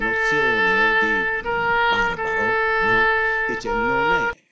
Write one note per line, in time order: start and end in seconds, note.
0.00 1.43 A4
1.44 2.16 A#4
2.17 3.61 A4
3.65 4.33 A#4